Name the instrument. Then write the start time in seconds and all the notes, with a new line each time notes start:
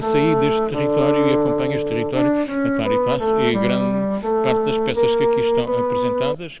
bassoon
0.00 A3
0.72 D3
2.12 D4
2.46 C#4
2.82 B3
3.18 A3
3.52 G3
4.21 A3
4.94 A#3
5.64 B3